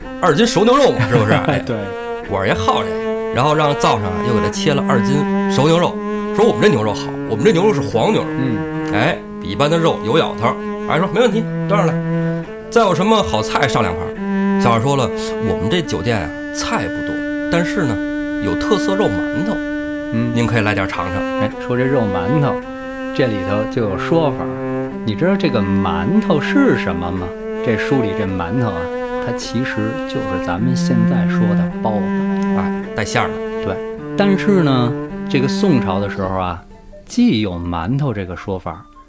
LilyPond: \new Staff \with { instrumentName = "cello" } { \time 4/4 \tempo 4 = 53 c'4. ais8 a4 ais8 gis8 | g4 gis4 cis4 dis4 | gis2 e4 a4~ | a8 g8 a4 d'2~ |
d'2~ d'8 c'8 b4 | c'4 c4 g2 | a4 b4 c'4 f4 | g4 a4 d4 g4 | }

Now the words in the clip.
二斤熟牛肉嘛，是不是？哎，对，我也好这个。然后让灶上又给他切了二斤熟牛肉，说我们这牛肉好，我们这牛肉是黄牛肉。嗯，哎，比一般的肉有咬头。哎，说没问题，端上来。再有什么好菜上两盘。小二说了，我们这酒店啊，菜不多，但是呢。有特色肉馒头，嗯，您可以来点尝尝。哎，说这肉馒头，这里头就有说法。你知道这个馒头是什么吗？这书里这馒头啊，它其实就是咱们现在说的包子，哎，带馅儿的。对，但是呢，这个宋朝的时候啊，既有馒头这个说法，